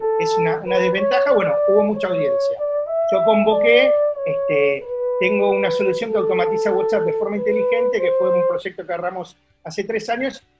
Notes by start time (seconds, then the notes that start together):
0.00 A4
0.65 B4
0.96 C#5
1.26 D5
1.93 C#5
2.58 D5
2.86 E5
3.50 D5
4.14 C#5
4.80 B4
6.05 A4
7.35 B4
7.96 C5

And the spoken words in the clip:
es una, desventaja. Bueno, hubo mucha audiencia. Yo convoqué, este, tengo una solución que automatiza WhatsApp de forma inteligente, que fue un proyecto que agarramos hace tres años,